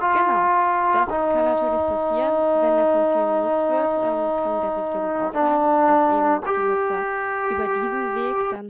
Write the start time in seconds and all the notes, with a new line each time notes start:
0.00 F4
1.10 D#4
5.33 D4
6.45 G4